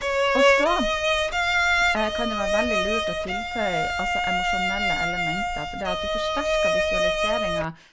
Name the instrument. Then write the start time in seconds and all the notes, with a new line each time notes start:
violin
0.01 C#5
0.65 D#5
1.32 F5
1.96 D#5
3.28 F5
5.84 D#5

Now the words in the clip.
Og så kan det være veldig lurt å tilføye altså emosjonelle elementer. For det at du forsterker visualiseringa